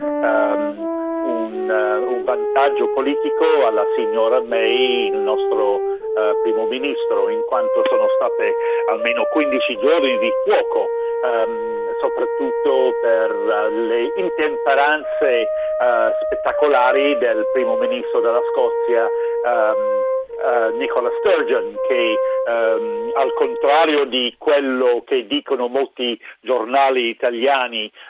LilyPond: \new Staff \with { instrumentName = "horn" } { \time 4/4 \tempo 4 = 80 d'4 e'4 fis'4 gis'4 | a'2 g'2 | a'4 ais'4 c''4 ais'4 | d''4 c''4 ais'2~ |
ais'1 | dis''2 d''4 c''4 | ais'2 c''4 ais'4~ | ais'4 c''4 ais'2 | }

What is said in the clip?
um, un, uh, un, vantaggio politico alla signora May, il nostro uh, primo ministro, in quanto sono state almeno 15 giorni di fuoco. Um, soprattutto per uh, le intemperanze spettacolari del primo ministro della Scozia um, uh, Nicola Sturgeon che um, al contrario di quello che dicono molti giornali italiani